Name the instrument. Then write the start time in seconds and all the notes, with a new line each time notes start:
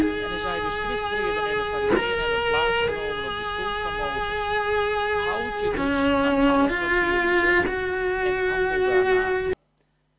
cello
0.00 G#4
1.96 A#4
2.87 G#4
5.77 C#4
6.68 F4
7.66 F#4